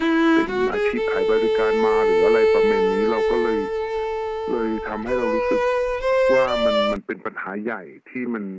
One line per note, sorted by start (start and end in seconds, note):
0.00 0.47 E4
0.47 0.71 F#4
0.71 0.95 G#4
0.95 5.03 A4
5.06 6.00 B4
6.00 6.47 C5
6.47 6.95 D5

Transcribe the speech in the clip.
เป็นอาชีพขายบริการมาหรืออะไรประมาณนี้เราก็เลยเลยทำให้เรารู้สึกว่ามันมันเป็นปัญหาใหญ่ที่มัน